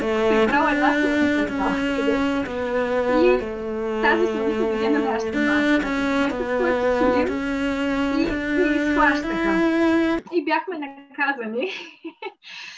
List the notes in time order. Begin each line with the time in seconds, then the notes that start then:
0.00 A3
0.51 D4
1.48 C#4
2.46 B3
3.39 A3
5.33 D4
5.82 C#4
6.29 B3
7.27 C#4
8.28 D4
9.23 E4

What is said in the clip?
прибрал една солница, не знам откъде. И тази солница дойде на нашата маса. И в момента, в който солим, и ни изхващаха. И бяхме наказани.